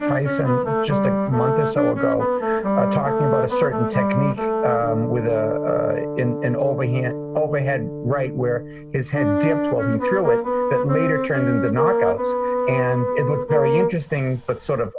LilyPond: \new Staff \with { instrumentName = "bassoon" } { \time 4/4 \tempo 4 = 138 d'8 cis'8 b8 a8 g4 a4 | d'8 cis'8 b8 a8 g4 a4 | b8 a8 g4 a4 d4~ | d1~ |
d1~ | d4 d'4. cis'8 b8 ais8 | b4 c'4 cis'4 ais4 | b2. ais4 | }